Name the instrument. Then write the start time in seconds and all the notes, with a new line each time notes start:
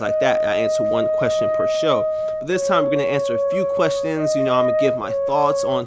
horn
0.00 D#5
2.51 C#5
4.16 D#5
5.00 C#5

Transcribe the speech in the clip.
like that. I answer one question per show. But this time we're gonna answer a few questions. You know, I'm gonna give my thoughts on